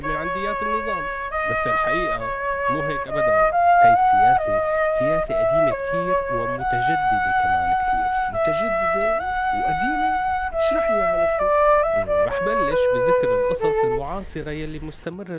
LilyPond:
\new Staff \with { instrumentName = "flute" } { \time 4/4 \tempo 4 = 137 cis''2. dis''4~ | dis''4 cis''2 dis''4 | f''4 fis''4 dis''2 | e''4 cis''2 fis''4~ |
fis''2. e''4~ | e''4 fis''2. | e''2 d''4 e''8 d''8 | cis''4 b'2 a'4 | }